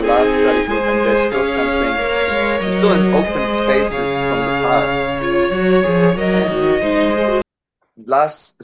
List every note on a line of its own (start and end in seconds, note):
0.00 0.65 C4
0.00 0.66 D#4
0.00 0.66 G#4
0.00 1.30 G#5
0.66 1.31 G#3
0.66 1.95 G#4
0.66 1.31 C5
1.30 1.95 C#4
1.30 3.25 C#5
1.30 2.59 F5
1.95 2.27 A#3
1.95 3.24 A#4
2.29 2.60 G#3
2.60 3.24 F#3
2.60 3.90 D#5
3.24 3.90 G#3
3.24 5.17 G#4
3.24 3.90 C5
3.90 5.50 C#3
3.90 6.81 C#5
3.90 5.20 F5
5.21 5.51 F4
5.21 6.17 C#5
5.50 5.82 F#3
5.50 5.83 F#4
5.83 6.15 F3
5.83 6.15 G#4
6.15 6.47 F#3
6.15 6.48 A#4
6.15 7.42 D#5
6.48 6.80 D#3
6.48 6.80 F#4
6.80 7.42 G#3
6.80 7.13 D#4
6.80 7.42 C5
7.13 7.27 G#4
7.27 7.42 F#4